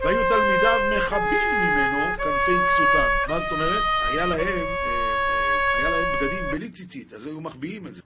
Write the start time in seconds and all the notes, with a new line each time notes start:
0.00 C5
1.11 G#4
2.18 C#5
3.27 D#5
4.36 C#5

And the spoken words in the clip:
והיו תלמידיו מכבין ממנו כנפי כסותן. מה זאת אומרת? היה להם, אה, אה, היה להם בגדים בלי ציצית, אז היו מחביאים את זה.